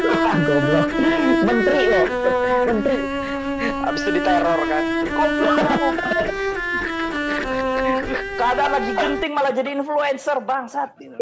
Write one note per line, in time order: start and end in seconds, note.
0.00 0.30 E4
0.31 0.90 D4
0.91 1.47 E4
1.47 2.06 F#4
2.08 2.67 B3
2.71 3.87 C#4
3.87 4.45 D4
4.45 5.04 E4
5.09 5.65 D4
5.65 5.95 E4
5.95 6.25 F4
6.27 6.55 G4
6.55 6.85 F4
6.85 7.12 E4
7.12 7.41 D4
7.43 8.03 C4
8.06 9.23 G4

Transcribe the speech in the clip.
Goblok. Menteri loh. Menteri. Habis itu diteror kan. Goblok kamu. Kadang lagi genting malah jadi influencer bangsat.